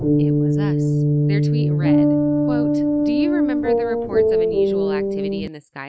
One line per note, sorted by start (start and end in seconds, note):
0.00 1.81 D3
1.81 3.63 D4
3.63 4.09 A#3
4.12 4.52 A3
4.52 5.43 G3